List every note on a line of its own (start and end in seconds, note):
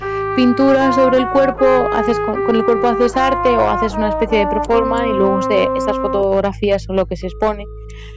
0.00 0.78 G4
0.79 1.16 F4
1.16 1.55 F#4
1.58 2.34 G#4
2.34 3.12 G4
3.12 3.90 F4
3.91 4.28 D#4
4.28 4.67 D4
4.70 6.23 C4